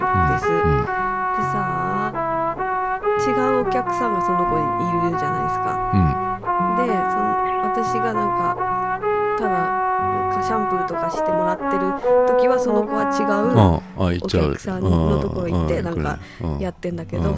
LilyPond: \new Staff \with { instrumentName = "trombone" } { \time 4/4 \tempo 4 = 140 fis'4 gis'4 fis'2~ | fis'4 e'4 fis'4 gis'4~ | gis'8 fis'8 f'2. | fis'2. f'4 |
fis'2. f'4 | fis'4 gis'4 fis'2~ | fis'4. e'8 dis'4 cis'4 | b4. gis8 cis'2 | }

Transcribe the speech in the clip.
うんんです、うんでさ違うお客さんがその子にいるじゃないですか。うん。でその私がなんかただなんかシャンプーとかしてもらってる時はその子は違うお客さんのところ行ってうなんかうんやってんだけどうん。